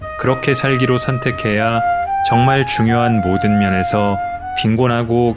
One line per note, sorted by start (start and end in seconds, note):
0.00 1.56 D#5
1.56 2.05 F5
2.05 2.57 G5
2.59 2.85 G#5
2.86 3.11 F#5
3.11 4.39 F5
4.39 4.65 F#5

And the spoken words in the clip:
그렇게 살기로 선택해야 정말 중요한 모든 면에서 빈곤하고